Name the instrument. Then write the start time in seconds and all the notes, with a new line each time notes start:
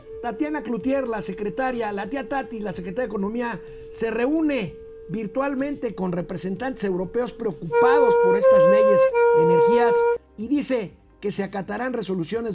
saxophone
0.00 A4
7.69 A#4
8.40 C5
9.11 A#4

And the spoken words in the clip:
Tatiana Cloutier, la secretaria, la tía Tati, la secretaria de Economía, se reúne virtualmente con representantes europeos preocupados por estas leyes energías y dice que se acatarán resoluciones